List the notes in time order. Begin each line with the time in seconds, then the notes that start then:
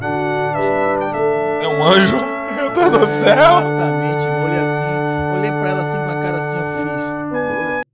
0.00 D3 D4 F#4 F#5
0.53 G3 B4 E5
1.00 G5
1.11 A3 A4 E5
1.67 C#4
2.80 D3 D4 F#5
6.75 D4
7.30 B3 B4 G#5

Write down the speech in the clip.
Aí ela, Ivan. É um anjo. Eu tô no É, céu. Exatamente, irmão. Olhei assim, olhei pra ela assim com a cara assim, eu fiz. Loura?